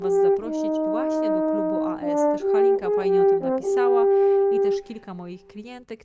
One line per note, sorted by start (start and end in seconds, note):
0.00 0.40 G4
0.40 2.00 D#4
2.00 2.40 D4
2.40 2.80 G4
2.82 3.01 G#4
3.01 3.40 G4
3.40 3.61 C4
3.63 4.83 G4